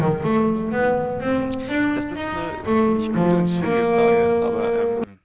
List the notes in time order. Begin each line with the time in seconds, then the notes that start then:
0.00 D#3
0.23 A3
0.71 B3
1.20 C4
1.68 D4
2.16 D#4
2.66 A3
3.15 F3
3.64 A#3